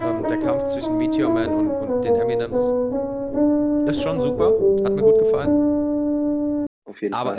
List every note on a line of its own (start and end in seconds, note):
0.00 0.20 E4
0.23 0.42 D#4
0.42 0.81 C#4
0.81 1.23 D#4
1.24 1.45 E4
1.46 1.66 D#4
1.66 1.87 C#4
1.87 2.05 B3
2.05 2.46 A#3
2.52 2.91 B3
2.91 3.32 C#4
3.33 3.96 D4
3.97 4.15 C#4
4.15 4.36 B3
4.37 4.58 A3
4.60 4.99 G3
4.99 5.41 A3
5.44 6.67 D4